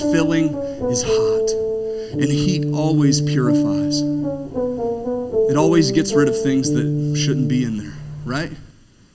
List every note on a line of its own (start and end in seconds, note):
0.00 0.52 D4
0.52 0.78 C#4
0.80 1.05 B3
1.05 2.11 A3
2.12 3.44 D3
3.44 4.22 D4
4.22 4.49 C#4
4.54 4.78 B3
4.78 5.04 A#3
5.04 5.30 B3
5.31 5.58 A3
5.58 6.09 G3
6.09 6.62 A3
6.62 7.68 D3